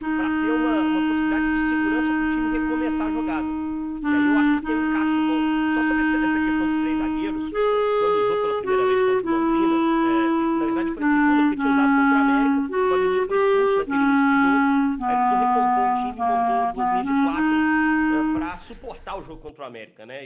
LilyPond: \new Staff \with { instrumentName = "clarinet" } { \time 4/4 \tempo 4 = 104 dis'1~ | dis'2. d'4 | dis'1~ | dis'4 gis'2 fis'4 |
e'2. d'4 | cis'2 fis'4 g'4 | cis'2 b2 | ais4 b8 cis'8 dis'2 | }